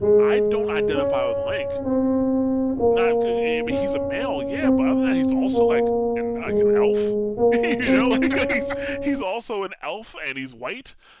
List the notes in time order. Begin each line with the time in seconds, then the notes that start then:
0.00 G#3
0.93 C#4
1.84 C4
2.79 A#3
3.69 C#4
4.61 C4
5.53 A#3
6.47 G#3
7.37 A#3
7.86 C4
8.30 C#4